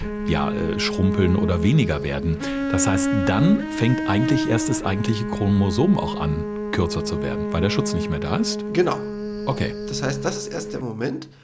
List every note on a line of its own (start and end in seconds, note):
0.02 2.40 G#3
2.40 3.60 C#4
3.60 4.80 D#4
4.82 10.81 G#3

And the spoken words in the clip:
ja, äh, schrumpeln oder weniger werden. Das heißt, dann fängt eigentlich erst das eigentliche Chromosom auch an, kürzer zu werden, weil der Schutz nicht mehr da ist? Genau. Okay. Das heißt, das ist erst der Moment,